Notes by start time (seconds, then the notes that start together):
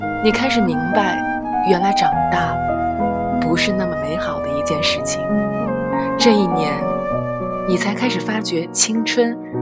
0.00 F5
0.71 G5
1.42 G#5
1.79 G5
2.14 F5
3.55 D#5
4.25 D5
4.96 D#5
5.66 C5
6.37 D5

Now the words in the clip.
你开始明白，原来长大不是那么美好的一件事情。这一年，你才开始发觉青春